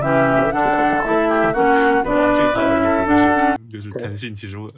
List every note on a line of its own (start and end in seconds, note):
0.00 0.52 E3
0.00 0.50 C#4
0.00 0.53 G4
0.00 0.51 E5
0.50 1.04 D3
0.50 1.01 D4
0.50 1.28 A4
0.50 1.02 F#5
1.03 1.53 A3
1.03 1.53 E4
1.03 1.53 E5
1.28 1.52 G4
1.52 2.03 A#3
1.52 2.04 C#4
1.52 2.03 F#4
1.52 2.04 F#5
2.03 2.54 B3
2.03 2.52 D4
2.03 2.80 B4
2.03 2.55 D5
2.52 3.05 C#4
2.52 3.03 E4
2.52 3.06 E5
2.83 3.56 A4
3.05 3.30 D4
3.05 3.56 D4
3.05 3.56 F#5
3.33 3.56 C#4